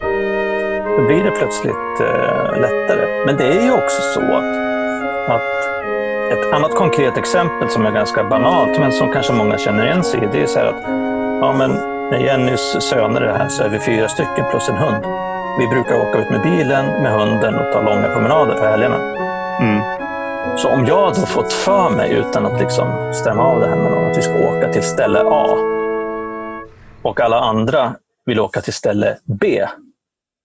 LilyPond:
<<
  \new Staff \with { instrumentName = "trumpet" } { \time 4/4 \tempo 4 = 72 dis''4 c''4 cis''4 dis''4 | f''4 fis''4 f''4 dis''4 | cis''2 dis''4 f''4 | fis''2 f''2 |
gis''2 ais''4 gis''4~ | gis''4 f''4 fis''4 a''4 | gis''4 fis''2. | e''2 cis''2 | }
  \new Staff \with { instrumentName = "horn" } { \time 4/4 ais'4 gis'4 ais'8 cis''4 c''8 | cis''4 dis''4 cis''4 c''4 | ais'2 gis'2 | ais'4 gis'2.~ |
gis'4 cis''2 c''8 ais'8 | c''4 cis''2.~ | cis''4. a'8 b'4. a'8 | gis'2 e'2 | }
  \new Staff \with { instrumentName = "trombone" } { \time 4/4 dis'2 f'4 gis'4~ | gis'1 | f'2 dis'4 cis'4~ | cis'4 dis'4 cis'2~ |
cis'8 dis'8 f'4 fis'8 f'8 dis'8 cis'8 | dis'4 gis'4 cis'4 fis'4 | e'2~ e'8 cis'8 dis'4 | b2 a2 | }
  \new Staff \with { instrumentName = "tuba" } { \time 4/4 g4 gis4 ais4 gis4 | cis'4 c'4 cis'4 gis4 | ais2 c'4 cis'4 | ais4 c'4 cis'2 |
cis4 cis'4 fis4 gis4~ | gis4 cis'8 b8 a8 gis8 fis4 | cis'8 b8 a8 fis8 b4 b,4 | e2 a2 | }
>>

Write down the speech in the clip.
då blir det plötsligt eh, lättare. Men det är ju också så att, att ett annat konkret exempel som är ganska banalt, men som kanske många känner igen sig i, det är så att ja, men när Jennys söner är här så är vi fyra stycken plus en hund. Vi brukar åka ut med bilen, med hunden och ta långa promenader på helgerna. Mm. Så om jag då fått för mig, utan att liksom stämma av det här med någon, att vi ska åka till ställe A och alla andra vill åka till ställe B,